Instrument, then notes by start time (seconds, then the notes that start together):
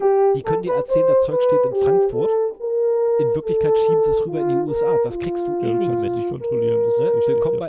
horn
0.00 G4
0.44 A4
0.66 B4
0.88 C5
1.29 B4
1.71 G4
2.12 A4
2.60 A#4
3.43 A4
4.27 F4
4.67 A#4
5.09 F4
6.40 A#4